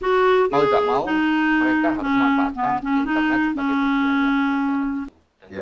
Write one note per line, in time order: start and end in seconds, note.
0.01 0.49 F#4
0.49 1.00 G#4
1.04 1.99 D#4
1.99 2.50 C#4
2.54 2.80 B3
2.82 3.05 C#4
3.05 3.54 D#4
3.54 5.07 C#4